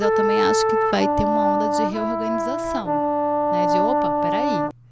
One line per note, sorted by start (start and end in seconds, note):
0.00 0.94 A4
0.98 1.92 D4
1.92 2.84 E4
2.84 4.71 D4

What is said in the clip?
eu também acho que vai ter uma onda de reorganização, né? De, opa, peraí,